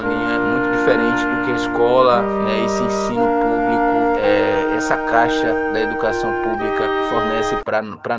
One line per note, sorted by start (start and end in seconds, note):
0.00 2.11 A#2
0.00 2.12 D4
0.00 2.09 F4
0.00 2.07 A#4
2.07 3.14 G3
2.07 3.14 G4
2.07 6.56 A#4
2.07 3.12 D#5
3.14 4.19 A#3
3.14 4.20 D4
3.14 4.19 F5
4.20 6.58 D#3
4.20 6.04 D#4
4.20 7.63 G5
6.06 6.58 F4
6.57 7.63 D#4
6.57 7.09 G4
6.57 7.63 D#5
7.09 7.61 G#4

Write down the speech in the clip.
linha muito diferente do que a escola, né, esse ensino público, é, essa caixa da educação pública fornece para